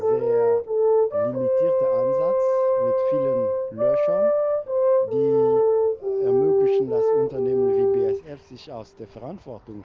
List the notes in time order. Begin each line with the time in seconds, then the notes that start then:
0.00 A4
0.19 A#4
0.66 A4
1.11 D5
1.33 C5
3.76 D5
4.66 C5
5.07 A4
6.01 G4
6.87 A4
7.33 G4